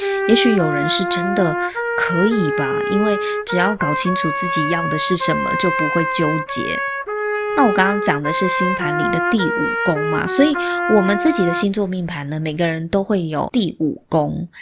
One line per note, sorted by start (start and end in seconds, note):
0.00 0.57 G4
0.57 1.73 F4
1.74 2.31 A#4
2.31 3.46 G#4
3.48 3.77 A#4
3.79 4.04 C5
4.04 5.19 C#5
5.19 6.47 C5
6.47 7.04 C#5
7.06 8.22 G#4
8.24 8.79 C5
8.79 9.37 F4
9.38 9.95 A#4
9.95 10.24 G#4
10.24 10.53 F#4
10.53 11.69 F4